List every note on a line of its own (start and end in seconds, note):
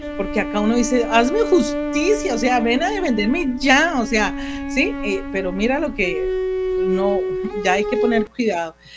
0.00 3.75 D4
3.78 6.01 C#4
6.01 7.50 F#4
7.50 8.25 G#4